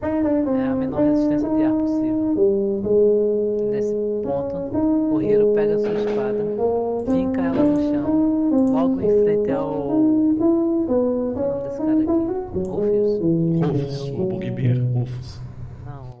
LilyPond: \new Staff \with { instrumentName = "tuba" } { \time 4/4 \tempo 4 = 127 dis'8 d'8 c'4 d'4 dis'4~ | dis'4 g4 gis2~ | gis4 cis'4 dis'4 gis4~ | gis2 ais4 c'4 |
d'4 dis'4 c'4 gis4 | cis'4 dis'4 e'4 b4 | cis'4 dis'8 e'8 fis'8 fis8 gis4 | e4 cis4 fis4 b,4 | }